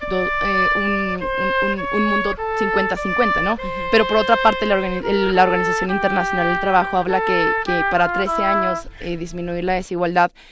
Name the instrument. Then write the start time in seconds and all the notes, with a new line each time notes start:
oboe
0.00 D5
1.20 C5
1.76 C#5
2.37 A4
2.95 D5
3.57 C5
5.02 A#4
5.34 A4
5.88 G4
7.08 A4
7.66 G4
7.95 F4
8.25 E4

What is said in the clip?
eh, un, un, un, mundo 50-50, ¿no? Pero por otra parte, la, la, Organización Internacional del Trabajo habla que, que para 13 años eh, disminuir la desigualdad